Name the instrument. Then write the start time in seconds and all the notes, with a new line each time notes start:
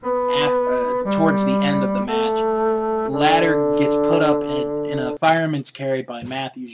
bassoon
0.02 B3
1.04 G3
2.06 A3
3.11 D3